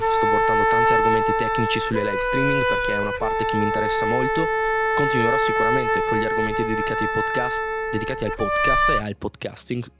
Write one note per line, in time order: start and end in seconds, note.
0.00 1.93 A4
1.93 3.20 B4
3.20 8.36 A4
8.38 9.02 D5